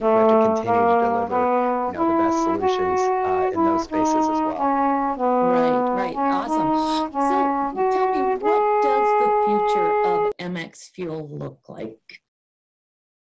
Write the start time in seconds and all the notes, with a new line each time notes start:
0.00 A3
0.64 A#3
1.28 B3
1.94 E4
2.57 F#4
3.52 E4
3.89 D#4
4.54 C#4
5.16 B3
6.11 C#4
6.44 D#4
7.09 C#4
7.72 F#4
8.40 G#4